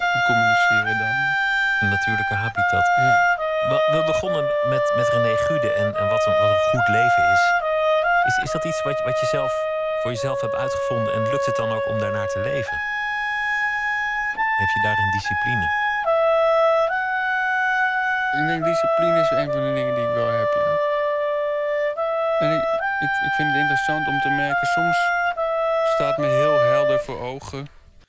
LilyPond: \new Staff \with { instrumentName = "clarinet" } { \time 4/4 \tempo 4 = 71 f''4 g''2 f''4 | dis''4 d''2 dis''4 | f''4 dis''8 f''16 fis''16 dis''2 | cis''2. gis''4~ |
gis''4 a''4 gis''4 e''4 | fis''2 e''4 d''4~ | d''2 e''4 g''4~ | g''4 f''4 e''4 d''4 | }